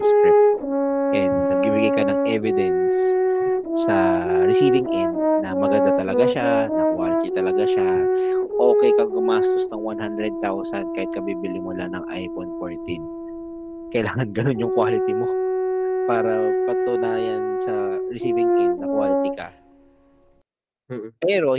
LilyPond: \new Staff \with { instrumentName = "horn" } { \time 4/4 \tempo 4 = 99 gis'4 cis'2. | fis'2 e'4 fis'4 | e'8 dis'8 cis'4 b8 cis'8 dis'8 e'8 | fis'2 gis'4 fis'4 |
e'1~ | e'1 | fis'1~ | fis'2 f'4 cis'4 | }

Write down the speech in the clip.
script, and nagbibigay ka ng evidence sa receiving end na maganda talaga siya, na quality talaga siya, okay kang gumastos ng 100,000 kahit kabibili mo lang ng iPhone 14. Kailangan ganun yung quality mo para patunayan sa receiving end na quality ka. Pero